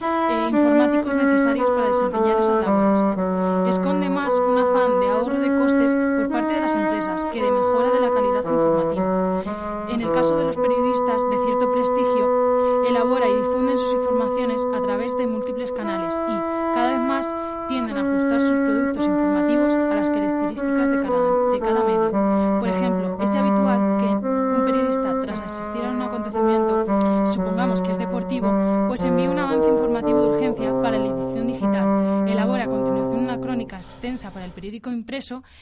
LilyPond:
\new Staff \with { instrumentName = "bassoon" } { \time 4/4 \tempo 4 = 57 e'8 d'8 cis'8 b8 a8 g8 fis4 | b4 cis'4 dis'4 b4 | e8 fis8 gis8 e8 b2~ | b2. e'4~ |
e'4 cis'4 d'4. cis'8 | b8 a8 g8 fis8 g4 c'4 | gis4 a8 g8 fis4 g8 f8 | dis8 d8 c4 g4 c4 | }